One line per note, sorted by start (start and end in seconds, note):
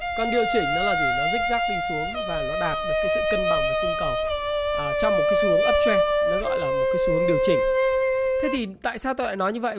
0.00 2.14 F5
2.14 4.28 D#5
4.29 6.43 D5
6.43 8.58 C5